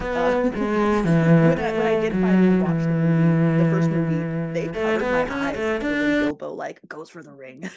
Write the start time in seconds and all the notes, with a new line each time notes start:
0.00 B3
0.55 G#3
1.04 E3
1.57 A3
2.12 F#3
2.64 E3
4.73 A3
5.00 B3
5.28 C#4
5.55 A3
5.81 D4